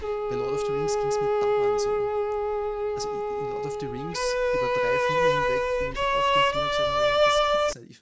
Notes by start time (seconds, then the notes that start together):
0.00 G#4
4.14 B4
5.95 C#5
6.52 D5